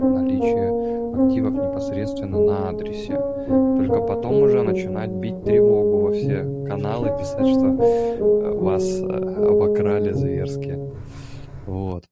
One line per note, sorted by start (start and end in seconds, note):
0.00 0.39 C4
0.39 1.16 A#3
1.16 1.53 C4
1.53 2.31 C#4
2.32 3.09 G#3
3.09 3.47 C#4
3.49 3.88 C4
3.88 4.27 A#3
4.29 4.64 G#3
4.64 5.42 F#3
5.45 6.22 G#3
6.22 7.00 C#3
7.01 7.38 C#4
7.38 7.77 C4
7.79 8.17 A#3
8.19 8.58 G#3
8.59 9.35 F#3
9.35 10.13 G#3
10.14 10.92 C#3